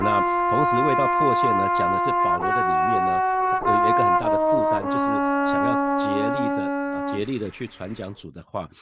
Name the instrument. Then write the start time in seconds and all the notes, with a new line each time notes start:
trombone
0.00 F4
2.42 F#4
3.64 F4
4.22 D#4
4.82 C#4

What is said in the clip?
那同时，味道迫切呢，讲的是保罗的里面呢，有有一个很大的负担，就是想要竭力的。啊，竭力的去传讲主的话。